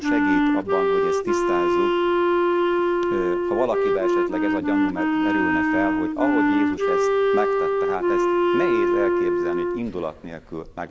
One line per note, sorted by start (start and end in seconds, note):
0.00 0.61 D4
0.65 1.24 G4
1.24 3.69 F4
3.70 3.99 G4
3.99 4.28 F4
4.28 4.59 D#4
4.60 4.91 D4
4.93 6.14 D#4
6.14 6.76 D4
6.77 7.99 G4
7.99 9.82 F4